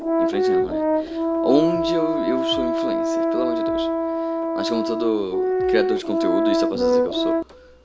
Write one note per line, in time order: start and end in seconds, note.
0.00 0.32 E4
0.32 0.68 F#4
0.69 1.05 D#4
1.06 5.30 E4
5.30 6.01 F#4
6.03 6.73 E4
6.73 7.08 B3
7.11 7.43 E4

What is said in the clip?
influencer não, né? Onde eu, eu sou influencer, pelo amor de Deus. Mas como todo criador de conteúdo, isso eu posso dizer que eu sou,